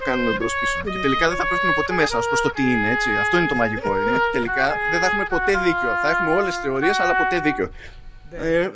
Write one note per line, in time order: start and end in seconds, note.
0.00 0.40 C5
0.40 0.83 C#5
0.86 1.29 D#5
1.29 1.89 C#5
1.89 2.10 G#4
2.10 2.52 A#4
2.55 3.82 G#4
3.82 4.46 A#4
4.46 4.67 F#4
4.68 5.30 G#4
5.30 5.51 F#4
5.52 6.79 F4
6.79 7.64 F#4